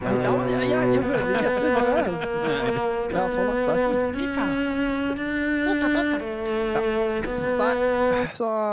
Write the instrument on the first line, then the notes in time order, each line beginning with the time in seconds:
cello
0.00 B2
1.02 B3
2.06 A#3
3.12 B3
4.14 C#4
5.16 D4
6.20 A3
7.25 B3